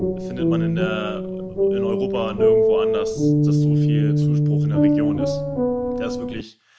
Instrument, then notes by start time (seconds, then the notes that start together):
tuba
0.00 F#3
0.38 E3
0.76 F#3
1.56 G3
2.38 A3
3.16 D3
4.74 D4
5.17 C#4
5.56 B3